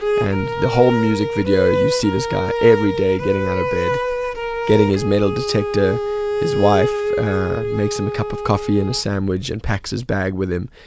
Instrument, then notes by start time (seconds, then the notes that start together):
violin
0.00 G#4
0.30 A#4
1.45 B4
2.02 A#4
3.18 B4
4.35 A#4
4.95 G#4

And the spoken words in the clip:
And the whole music video, you see this guy every day getting out of bed, getting his metal detector. His wife uh, makes him a cup of coffee and a sandwich and packs his bag with him.